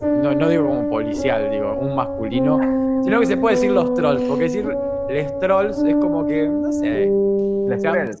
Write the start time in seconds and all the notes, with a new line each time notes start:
0.01 D4
1.17 C#4
2.32 C4
3.47 B3
4.63 C#4
5.76 D4
6.92 G3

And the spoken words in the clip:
No, no digo como policial, digo un masculino, sino que se puede decir los trolls, porque decir les trolls es como que, no sé, Les sea, trolls.